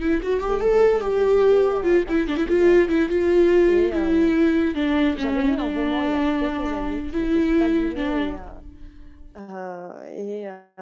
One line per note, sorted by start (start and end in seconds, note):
0.00 0.21 E4
0.22 0.40 F#4
0.40 0.60 G4
0.60 1.00 A4
1.00 1.83 G4
1.83 2.04 F4
2.08 2.27 E4
2.27 2.36 D4
2.36 2.47 E4
2.48 2.88 F4
2.88 3.09 E4
3.09 3.91 F4
3.92 4.74 E4
4.74 5.16 D4
5.17 5.57 C#4
5.57 7.12 D4
7.12 7.95 E4
7.95 8.36 D4